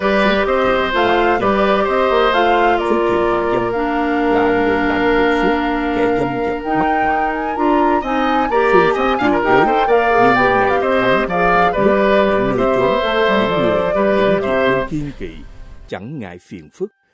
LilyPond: <<
  \new Staff \with { instrumentName = "flute" } { \time 4/4 \tempo 4 = 129 d''4 dis''4 f''4 d''4 | dis''4 f''4 d''2 | f''1~ | f''2~ f''16 g''4. gis''16~ |
gis''16 ais''4 gis''4 ais''4 gis''8.~ | gis''16 g''4 f''4 g''8. f''16 dis''8.~ | dis''16 f''4 d''4.~ d''16 e''4~ | e''4 d''2 e''4 | }
  \new Staff \with { instrumentName = "oboe" } { \time 4/4 b'4 c''2 b'4 | c''2 ais'2~ | ais'1~ | ais'1~ |
ais'4~ ais'16 dis''4 d''4 dis''8 f''16 | ais'8. c''8 d''2 c''8.~ | c''16 d''4 b'4.~ b'16 c''4~ | c''2 b'4 c''4 | }
  \new Staff \with { instrumentName = "clarinet" } { \time 4/4 g'2 f'4 g'4~ | g'4 f'2. | d'1~ | d'2~ d'16 dis'4.~ dis'16~ |
dis'16 f'4 dis'4 g'4. f'16~ | f'16 g'8 a'8 ais'8 gis'8 g'4.~ g'16~ | g'16 gis'4 g'2~ g'8. | a'2 g'2 | }
  \new Staff \with { instrumentName = "bassoon" } { \time 4/4 g4 c'4 a4 g4 | c'8 ais8 a4 ais2~ | ais1~ | ais2~ ais16 dis'4.~ dis'16~ |
dis'16 d'4 c'4 ais4 c'8 d'16~ | d'16 dis'4 ais4 b4 c'8.~ | c'16 f4 g4.~ g16 c'8 b8 | a8 g8 f4 g4 c4 | }
>>